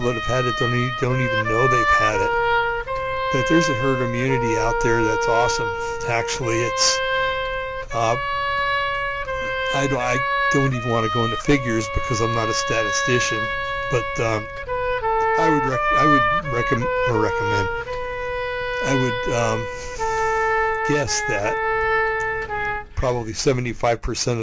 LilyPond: \new Staff \with { instrumentName = "oboe" } { \time 4/4 \tempo 4 = 84 dis''4. c''8 d''4 ais'4 | c''2 ais'2~ | ais'4 c''2 cis''4~ | cis''4 c''4 cis''4 dis''4 |
cis''1~ | cis''8 b'8 a'4 d''4 cis''8 b'8 | ais'4 b'2. | a'4. gis'8 a'4. gis'8 | }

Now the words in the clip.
that have had it don't even, don't even know they've had it. That there's a herd immunity out there that's awesome. Actually, it's uh, I don't I don't even want to go into figures because I'm not a statistician, but um, I would rec- I would recommend or recommend I would um, guess that probably 75%